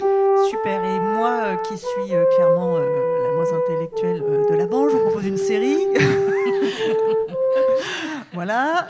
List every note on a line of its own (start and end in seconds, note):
0.00 0.51 G4
0.51 1.81 A4
1.82 2.08 B4
2.09 2.60 C5
2.60 3.90 B4
3.92 4.18 A4
4.18 4.67 G#4
4.67 5.19 A4
5.22 6.76 G4
6.76 7.28 A4
7.31 7.82 C5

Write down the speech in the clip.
Super. Et moi, euh, qui suis euh, clairement euh, la moins intellectuelle de la bande, je vous propose une série. voilà.